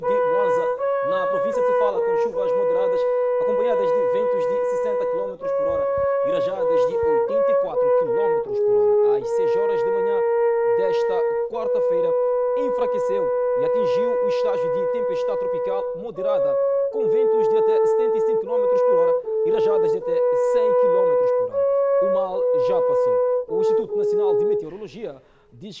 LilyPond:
\new Staff \with { instrumentName = "horn" } { \time 4/4 \tempo 4 = 78 b'4 cis''4 b'8 ais'8 b'4~ | b'2. cis''4~ | cis''8 b'8 ais'8 cis''8 b'8 ais'8 gis'4 | ais'2. b'4~ |
b'1~ | b'4 cis''4 a'2 | b'4 a'4 b'2 | cis''4 b'4. a'8 gis'4 | }